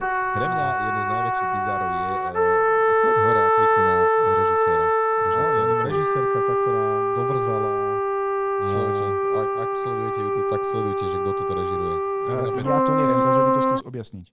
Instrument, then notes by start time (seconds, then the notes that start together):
trombone
0.01 F#4
2.34 A4
5.90 G4
12.64 C4